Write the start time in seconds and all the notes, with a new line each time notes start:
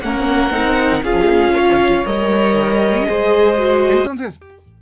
0.00 A#3 C#4 A#4 F#5
0.50 C4 D#4
1.02 C#4 F4 G#4 F5
1.54 C#5
2.05 G3 A#4 D#5
3.06 G#3 G#4 C5
3.57 F#4